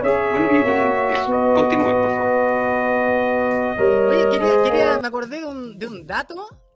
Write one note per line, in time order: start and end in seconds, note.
0.00 0.64 C#4
0.00 0.67 G#4
0.00 1.25 C#5
0.00 1.28 E5
0.64 1.26 A#3
0.64 3.77 F#4
1.26 3.76 B3
1.26 3.76 B4
1.26 5.01 D#5
3.76 4.40 G3
3.76 4.39 A#4
3.76 4.39 C#5
4.39 4.69 G#3
4.39 5.01 G#4
4.39 4.70 C5
4.69 5.00 A#3
4.69 5.01 C#5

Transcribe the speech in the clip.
Bueno, y, y eso. Continúen, por favor. Oye, quería, quería, me acordé de un, de un dato